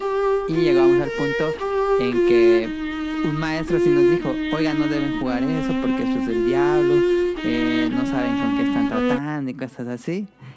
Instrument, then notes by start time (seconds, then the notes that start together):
viola
0.00 G4
0.54 F4
1.04 A#4
1.59 G4
2.12 F4
2.62 D#4
3.67 F4
4.20 D#4
5.25 C4
6.29 F4
7.37 D#4
7.91 C#4
8.91 B3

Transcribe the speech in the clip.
Y llegamos al punto en que un maestro sí nos dijo, oiga, no deben jugar eso porque eso es del diablo, eh, no saben con qué están tratando y cosas así.